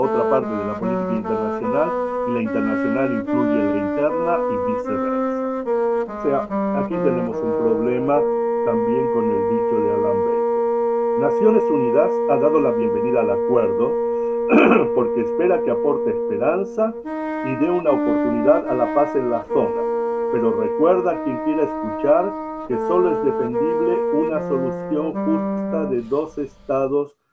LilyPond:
\new Staff \with { instrumentName = "bassoon" } { \time 4/4 \tempo 4 = 74 a8 gis8 fis8 a8 b4 cis'4 | d'4 b4 c'4 ais8 gis8 | g8 f8 dis4 ais2~ | ais1~ |
ais1~ | ais4 dis'4 d'4 dis'4 | ais2 dis'2 | a4 ais4 f4 g4 | }